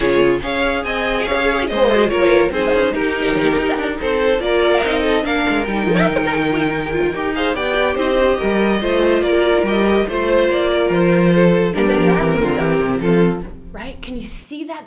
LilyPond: <<
  \new Staff \with { instrumentName = "violin" } { \time 4/4 \tempo 4 = 143 cis''4 f''4 gis''4 f''4 | dis''4 cis''4 c''4 ais'4~ | ais'4. c''4 d''4 dis''8~ | dis''8 f''4 g''2~ g''8~ |
g''4. f''8 g''4 dis''4~ | dis''2 d''4 dis''4 | c''4 d''4 c''2 | ais'2. a'4 | }
  \new Staff \with { instrumentName = "violin" } { \time 4/4 gis'4 cis''4 dis''4 cis''4 | c''4 ais'4 gis'4 g'4~ | g'4. a'4 ais'4. | a'8 ais'2.~ ais'8~ |
ais'4. c''8 d''4 c''4 | ais'4 c''4 ais'2 | c''4. ais'4. a'4 | g'4. f'8 g'4 f'4 | }
  \new Staff \with { instrumentName = "viola" } { \time 4/4 f'4 gis'2.~ | gis'8 fis'8 f'4 dis'2~ | dis'2~ dis'8 f'4 dis'8~ | dis'8 d'4 dis'2~ dis'8~ |
dis'8 f'8 g'8 gis'8 g'2~ | g'4 f'2 g'4 | f'1 | d'4 c'2. | }
  \new Staff \with { instrumentName = "cello" } { \time 4/4 cis4 cis'4 c'4 cis'4 | gis4 ais4 c'8 cis'8 dis'4 | dis8 dis'8 d'8 c'4 ais4 c'8~ | c'8 ais8 gis8 g8 f8 dis4.~ |
dis4 dis'4 b4 c'4 | g4 a4 ais4 g4 | a4 ais4 f2 | g8 f8 e8 d8 e8 c8 f4 | }
>>